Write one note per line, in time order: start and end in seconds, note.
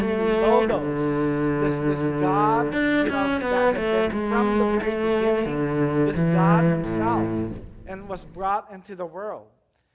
0.00 0.68 A3
0.72 2.72 D3
2.72 3.06 D4
3.09 3.41 C#4
3.41 3.75 B3
3.76 4.10 A3
4.12 4.80 G#3
4.81 5.45 A3
5.45 6.13 D3
6.15 6.82 E3
6.82 7.51 A2